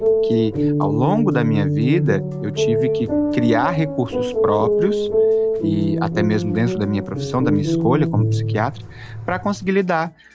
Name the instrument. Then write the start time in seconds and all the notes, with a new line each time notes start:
tuba
0.00 A3
0.54 D3
2.06 F#3
2.56 A3
3.08 D4
3.59 C#4
4.12 B3
4.33 A3
4.59 G#3
5.11 A3
5.60 E3
6.15 F3
6.65 F#3
7.13 C#3
7.39 D3
7.64 E3
8.14 A2